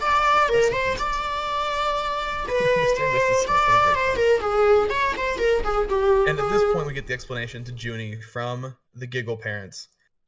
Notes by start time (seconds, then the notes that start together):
0.00 D5
0.49 A#4
0.72 C5
0.99 D5
2.47 B4
2.97 C5
3.47 D5
3.94 C5
4.16 A#4
4.40 G#4
4.89 C#5
5.16 C5
5.38 A#4
5.63 G#4
5.88 G4
6.37 G#4